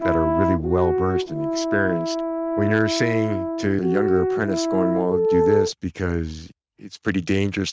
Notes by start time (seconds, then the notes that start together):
0.00 E4
0.63 F#4
1.27 E4
3.80 F#4
4.42 E4
5.07 A4